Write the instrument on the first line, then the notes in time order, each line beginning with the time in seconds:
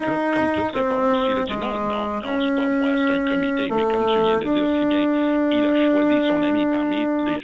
bassoon
0.00 D#4
0.73 C4
1.48 G#3
2.23 C#4
3.69 A3
4.43 D4